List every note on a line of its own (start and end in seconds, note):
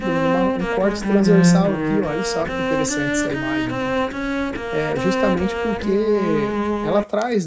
0.00 0.60 C4
0.60 0.81 A#3
0.81 1.02 G#3
1.03 1.23 G3
1.23 1.64 F3
1.66 2.04 D#3
2.04 2.45 A#3
2.47 2.89 C4
2.89 3.30 D4
3.33 3.70 D#4
3.70 4.11 C4
4.11 4.53 C#4
4.56 4.96 A#3
4.96 5.38 C4
5.38 5.79 A#3
5.82 7.03 G#3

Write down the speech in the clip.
Bruno, uma, um corte transversal aqui, olha só que interessante essa imagem, cara. É, justamente porque ela traz,